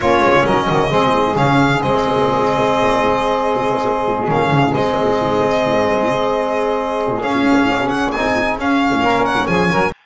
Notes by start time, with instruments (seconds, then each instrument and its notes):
0.00 double bass A#3, trombone C#4, saxophone F4, violin C#5
0.20 double bass G#3
0.45 double bass F#3, saxophone A#4, violin D#5
0.64 double bass D#3, saxophone F#4
0.89 double bass G#3, trombone C4, saxophone G#4
1.35 double bass C#3, trombone C#4, violin F5
1.81 double bass G#3, trombone C4, violin D#5
4.26 double bass D#3, trombone C#4, violin F5
4.50 double bass C#3
4.74 double bass G#3, trombone C4, violin D#5
7.21 trombone C#4, double bass C#4, violin F5
7.88 violin F#5
8.11 double bass C4, trombone D#4, violin G#5
8.57 double bass C#4, trombone C#4, violin F5
9.00 double bass A#3, saxophone A#4
9.25 violin F#5
9.47 double bass F3, saxophone G#4, violin G#5
9.70 double bass F#3, saxophone A#4